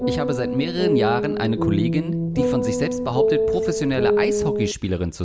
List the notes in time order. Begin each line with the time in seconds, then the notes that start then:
0.00 B3
0.78 G#3
1.56 E3
2.36 B3
3.13 A3
3.96 G#3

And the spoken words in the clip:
Ich habe seit mehreren Jahren eine Kollegin, die von sich selbst behauptet, professionelle Eishockeyspielerin zu